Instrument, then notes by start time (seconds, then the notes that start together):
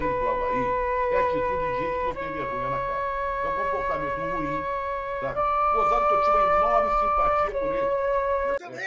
flute
0.00 B4
2.14 C#5
5.35 D5
7.52 C#5